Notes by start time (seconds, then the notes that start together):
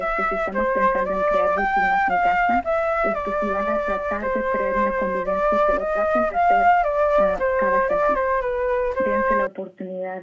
0.00 E5
0.53 C5
1.05 D5
1.57 G5
2.09 F5
2.64 E5
3.14 D5
4.21 C5
5.25 D5
5.78 D#5
6.33 F5
6.83 D5
7.39 C5
7.88 D5
8.15 C5
8.41 B4
8.95 C5